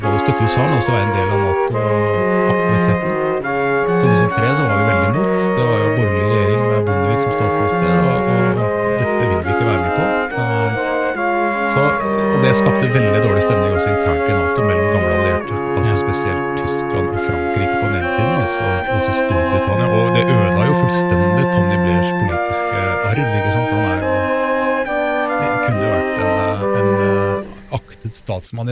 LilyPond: <<
  \new Staff \with { instrumentName = "trumpet" } { \time 4/4 \tempo 4 = 70 cis''2 dis''2 | f''8 fis''16 gis''16 fis''8 f''8 dis''2 | f''2 dis''4 f''4 | fis''4 f''4 dis''2 |
f''4 dis''4 cis''2 | f''4 g''4. gis''4. | a''2 f''4 g''4 | gis''4 g''8 f''8 dis''4 d''4 | }
  \new Staff \with { instrumentName = "saxophone" } { \time 4/4 gis'4 ais'4 c''2 | cis''2. c''4 | cis''2 c''8 ais'8 gis'4 | ais'8 c''8 cis''2 dis''4~ |
dis''8 cis''4 c''8 gis'2~ | gis'4 cis''4 c''2~ | c''2 d''4 ais'4 | c''4 d''4 g'8 a'8 b'4 | }
  \new Staff \with { instrumentName = "horn" } { \time 4/4 f'4. g'8 gis'4. fis'8 | gis'4 cis'4 ais'4 gis'4~ | gis'2~ gis'8 fis'8 f'8 dis'8 | cis'8 dis'8 f'8 cis'8 ais'4 gis'4~ |
gis'4. fis'8 f'2~ | f'2 e'4 f'4~ | f'2. dis'4~ | dis'4 d'4 dis'4 g'4 | }
  \new Staff \with { instrumentName = "cello" } { \time 4/4 cis'8 c'8 ais4 gis8 fis8 f8 dis8 | cis8 f8 ais8 gis8 fis8 dis8 gis4 | cis8 dis8 f8 fis8 gis4 cis'8 c'8 | ais4 gis4 g4 c'4 |
cis'4 gis4 cis2 | cis'4 c'8 ais8 c'4 f4~ | f2 ais4 dis'4 | c'4 b4 c'4 g4 | }
>>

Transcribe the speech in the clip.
både å støtte USA, men også være en del av Nato-aktiviteten. 2003 så var vi veldig imot. Det var jo borgerlig regjering med Bondevik som statsminister, og, og dette vil vi ikke være med på. Um, så, og Det skapte veldig dårlig stemning også internt i Nato mellom gamle allierte. altså ja. Spesielt Tyskland og Frankrike på den ene siden, også, også Storbritannia. Og det ødela jo fullstendig Tony Blairs politiske arv. ikke sant? Han er jo kunne jo vært en, eh, en eh, aktet statsmann